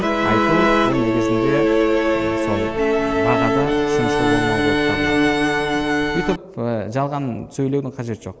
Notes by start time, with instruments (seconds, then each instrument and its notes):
0.00 cello G#3, viola E4, violin B4 E5
0.90 cello A3, violin A4 C#5
2.76 viola C#4, violin E5
3.65 cello D3, viola D4, violin F#5